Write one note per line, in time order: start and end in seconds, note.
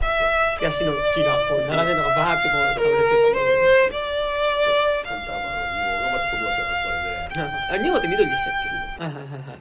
0.02 0.58 E5
0.59 1.71 D5
1.71 2.26 E5
2.26 2.77 F5
2.77 3.33 A#4
3.33 3.89 C5
3.91 5.03 D5
5.04 7.29 F5
7.29 8.98 G5